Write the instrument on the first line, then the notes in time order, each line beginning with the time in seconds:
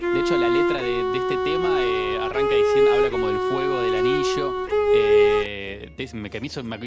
violin
0.00 F4
0.80 F#4
2.33 G#4
3.12 F#4
4.70 G#4